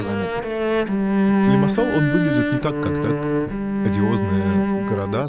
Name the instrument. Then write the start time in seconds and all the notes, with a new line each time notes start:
cello
0.00 A#3
0.43 A3
0.87 G3
1.75 D4
2.61 D3
3.49 G3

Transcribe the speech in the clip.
заметно. Лимассол, он выглядит не так, как так одиозные города